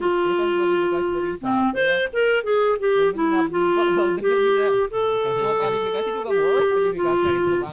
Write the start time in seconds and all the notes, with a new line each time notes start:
0.00 F4
1.40 C4
1.73 C5
2.12 A#4
2.43 G#4
2.79 G4
3.14 E4
3.50 F4
4.20 G4
4.90 A4
6.27 G4
6.95 F4